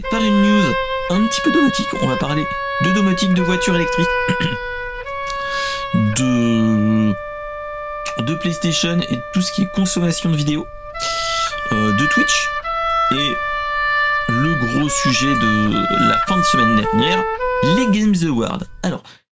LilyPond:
\new Staff \with { instrumentName = "oboe" } { \time 4/4 \tempo 4 = 107 c''2 cis''4. c''8 | cis''2 b'2~ | b'4 cis''2 d''4~ | d''1~ |
d''2.~ d''8 e''8~ | e''8 d''2 e''4 d''8~ | d''2~ d''8 cis''8 d''4 | e''4 d''4 a'4 b'4 | }